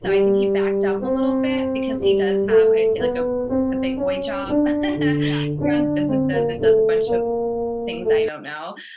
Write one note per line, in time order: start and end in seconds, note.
0.04 1.01 G3
1.01 2.00 C4
2.00 2.48 G3
2.48 2.98 A3
2.99 3.48 B3
3.49 3.97 C4
3.97 4.46 C#4
4.49 4.96 D4
4.96 5.58 D3
5.60 6.08 D4
6.08 6.33 C4
6.33 6.57 A#3
6.61 7.07 A3
7.07 8.04 A#3
8.04 8.29 A3